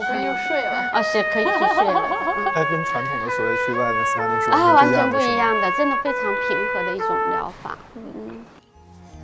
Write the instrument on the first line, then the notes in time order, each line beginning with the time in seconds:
trumpet
0.00 F#5
0.93 D#5
1.88 C#5
3.27 B4
3.73 C#5
4.18 A4
4.66 B4
5.11 C#5
6.05 B4
6.99 A4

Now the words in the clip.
我可以又睡了啊，是可以去睡了。它跟传统的所谓去外面 SPA 店是啊，完全不一样的，真的非常平和的一种疗法。嗯。